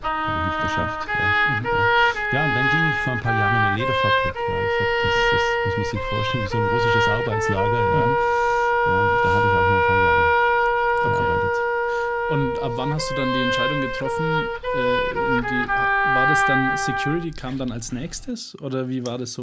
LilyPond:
\new Staff \with { instrumentName = "oboe" } { \time 4/4 \tempo 4 = 111 dis'2 gis'4 ais'4 | gis'2 g'4 c''4 | ais'2. c''4 | ais'4. a'8 ais'2~ |
ais'1~ | ais'1 | c''2 ais'4 b'4 | ais'8 gis'8 g'2. | }